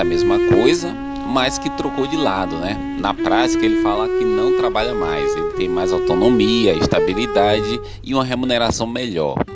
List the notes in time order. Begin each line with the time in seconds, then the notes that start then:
0.00 F4
0.79 C#4
3.18 E4
3.94 F#4
4.76 G#4
5.53 F#4
6.70 G#4
6.93 A4
7.11 G#4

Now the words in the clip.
a mesma coisa, mas que trocou de lado, né? Na prática, ele fala que não trabalha mais, ele tem mais autonomia, estabilidade e uma remuneração melhor.